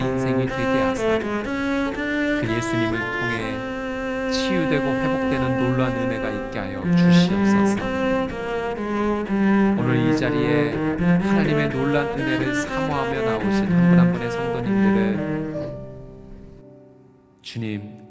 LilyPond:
\new Staff \with { instrumentName = "cello" } { \time 4/4 \tempo 4 = 123 c4 c'4 a8 gis8 cis'4 | d'4 e'4 f'4 c'4~ | c'1~ | c'2 f4 g4 |
c'4 ais4 gis4 g4 | dis4 d4 dis8 f8 g8 a8 | ais4 dis'8 d'8 c'8 ais8 a8 g8 | f4 ais4 g4 dis4 | }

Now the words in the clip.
인생이 되게 하사 그 예수님을 통해 치유되고 회복되는 놀라운 은혜가 있게 하여 주시옵소서. 오늘 이 자리에 하나님의 놀란 은혜를 사모하며 나오신 한분한 분의 성도님들을 주님